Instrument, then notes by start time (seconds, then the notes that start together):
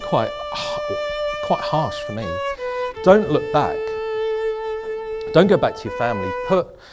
violin
0.00 D5
2.20 C#5
2.57 B4
2.94 A4
5.85 B4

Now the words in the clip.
quite, quite harsh for me. Don't look back. Don't go back to your family. Put